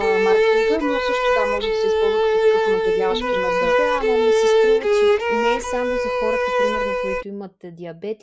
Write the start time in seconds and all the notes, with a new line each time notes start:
0.00 A4
0.80 B4
1.60 A4
3.20 B4
4.01 A4
4.82 G#4
5.19 A#4
5.62 B4